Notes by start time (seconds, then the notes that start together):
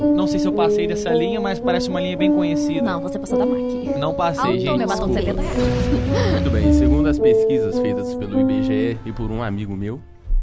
0.00 D4
0.52 G#3
1.07 A#3
1.62 B3
1.90 C#4
2.18 D4
2.72 C#4
3.30 B3
3.86 C#4
4.43 F#3
5.54 B3
6.06 C#4
6.62 D4
7.19 A3
7.72 B3
8.33 C4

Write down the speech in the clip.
Não sei se eu passei dessa linha, mas parece uma linha bem conhecida. Não, você passou da MAC. Não passei, Auto- gente. Meu batom de desculpa. 70 reais. Muito bem, segundo as pesquisas feitas pelo IBGE e por um amigo meu,